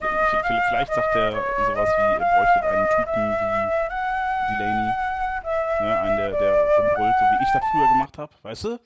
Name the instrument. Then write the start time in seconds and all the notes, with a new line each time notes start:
flute
0.01 D#5
0.42 F5
0.88 D#5
1.33 C#5
1.75 D#5
2.19 F5
2.61 D#5
3.05 E5
3.89 F#5
5.43 E5
6.31 D5
6.95 F#5
7.38 G5
7.61 A5